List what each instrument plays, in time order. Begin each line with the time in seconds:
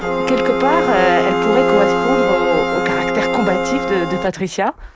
0.00 bassoon F3, trombone C4, violin G#4 F5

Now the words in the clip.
Quelque part, euh, elle pourrait correspondre au, caractère combatif de, de Patricia.